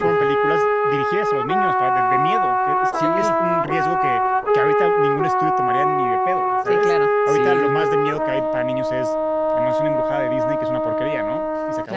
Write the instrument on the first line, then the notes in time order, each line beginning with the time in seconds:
trombone
0.00 G#4
1.48 F#4
2.93 E4
3.69 F#4
4.45 G#4
5.19 F#4
6.65 G#4
8.15 D#4